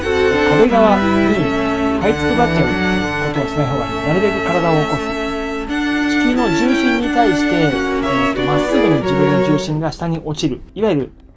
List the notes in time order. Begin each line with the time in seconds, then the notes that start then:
0.00 C4 F#4 A4 F#5
0.32 D4
0.68 G3 B3 B4 E5
1.02 E4
1.32 A3 C#4 A4
2.00 D3 D4 F#5
2.33 E3
2.69 F#3
3.02 D3
3.33 A3 C#4 E5
5.67 D4 F#5
6.34 C#4 E4 A5
6.68 G5
7.02 D4 F#5
7.69 A#3 C#4 F#4
8.02 C#5 E5
8.34 B3 D4 F#4 D5
8.68 E4 G#4
9.00 F#3 F#4 A#4 C#5